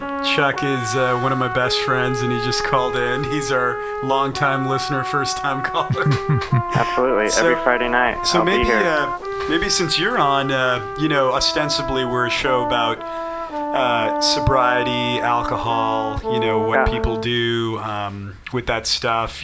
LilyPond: \new Staff \with { instrumentName = "trombone" } { \time 4/4 \tempo 4 = 111 cis'4 fis'2 gis'4~ | gis'1 | fis'2. g'4 | f'4 e'2 f'4~ |
f'4 g'2.~ | g'4 e'2 d'4 | e'4 d'2.~ | d'4 cis'4 a2 | }